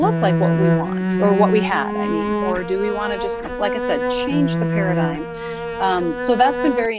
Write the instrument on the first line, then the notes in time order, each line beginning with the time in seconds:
cello
0.00 E3
0.84 F#3
1.70 G#3
2.57 A#3
3.47 B3
4.30 E3
5.15 A#3
5.98 B3